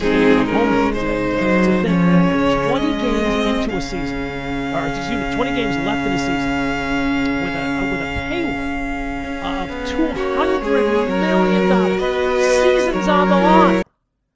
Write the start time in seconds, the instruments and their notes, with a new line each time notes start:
0.00 cello G#3, viola C4, violin D#4 G#4
0.45 viola C#4, violin A#4
0.93 viola D#4, violin G#4 C5
1.40 cello F#3
1.83 cello F3, viola C#4, violin C#5
2.33 cello C#3
2.75 cello G#3, violin D#5
3.23 viola C4
3.69 cello C#3, viola C#4, violin F5
9.23 cello C#4
9.69 cello B3
10.15 cello A#3, violin F#4 C#5
10.60 cello G#3, violin G#4
11.06 cello F#3, viola F#4, violin A#4
11.97 cello B3, violin B4 D#5
12.92 cello F#3, violin A#4 C#5
13.39 viola E4